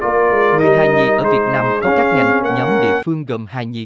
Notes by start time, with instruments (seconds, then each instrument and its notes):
0.00 tuba A#3, trombone F4, horn A#4, trumpet D5
0.30 tuba G#3
0.59 tuba G3, trombone D#4, trumpet D#5
1.21 tuba G#3, horn G#4, trumpet C5
1.81 trombone C#4, tuba C#4, trumpet F5
2.12 tuba C4
2.42 tuba A#3, horn A#4, trumpet F#5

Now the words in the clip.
Người Hà Nhì ở Việt Nam có các ngành, nhóm địa phương gồm Hà Nhì